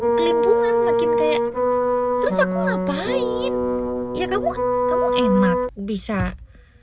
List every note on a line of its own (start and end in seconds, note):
0.00 1.52 A#3
1.53 2.29 B3
2.29 3.02 F#3
3.02 4.54 B2
4.54 5.68 B3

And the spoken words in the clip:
kelimpungan makin kayak terus aku ngapain? Ya kamu kamu enak bisa